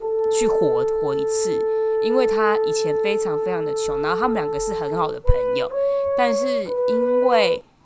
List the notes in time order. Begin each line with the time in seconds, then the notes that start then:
0.00 A4
5.24 B4
5.70 C#5
6.66 B4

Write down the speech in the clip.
去活活一次，因为他以前非常非常的穷，然后他们两个是很好的朋友，但是因为